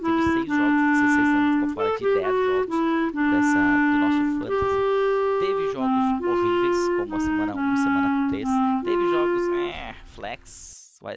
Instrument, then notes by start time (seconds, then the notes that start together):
clarinet
0.00 E4
0.46 D4
1.76 A4
2.01 G4
2.21 F#4
2.67 E4
3.12 D4
4.47 G4
5.75 C4
6.19 F4
7.06 D#4
7.52 C#4
8.40 C4
8.82 F4